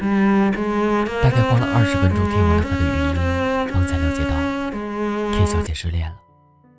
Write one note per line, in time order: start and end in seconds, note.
0.00 0.53 G3
0.55 1.06 G#3
1.06 1.30 A#3
1.30 1.57 C4
1.58 2.10 C#4
2.10 2.62 G#3
2.62 3.15 C#4
3.15 3.68 C4
3.69 4.72 C#4
4.72 5.64 G#3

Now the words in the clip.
大概花了二十分钟听完了她的语音，方才了解到，K 小姐失恋了。